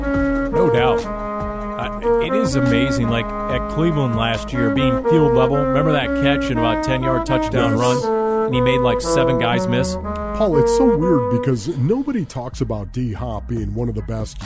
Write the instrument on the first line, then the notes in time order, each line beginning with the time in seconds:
bassoon
0.00 C#4
0.51 A#3
1.03 G#3
2.01 A#3
2.27 C4
2.50 C#4
3.01 G#3
4.52 C#4
4.76 C4
5.02 A#3
5.51 C4
6.01 C#4
6.54 D#4
7.00 E4
7.26 D#4
7.54 C#4
7.78 B3
8.00 A3
8.50 B3
9.03 E3
9.50 F#3
10.03 G#3
10.50 A#3
10.99 B3